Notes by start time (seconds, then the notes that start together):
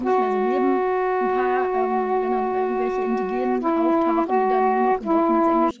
0.02 F#4
3.59 E4
4.26 F#4
5.03 E4